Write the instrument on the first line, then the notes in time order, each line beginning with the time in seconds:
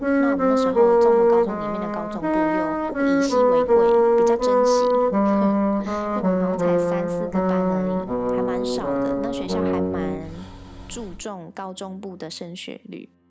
bassoon
0.00 C#4
0.37 C4
0.73 A#3
1.46 G#3
2.21 D#4
2.92 C#4
3.29 B3
3.67 A#3
4.38 B3
5.11 G3
5.85 G#3
6.22 F#3
6.57 F3
7.32 F#3
8.06 B2
8.81 C#3
9.47 F#2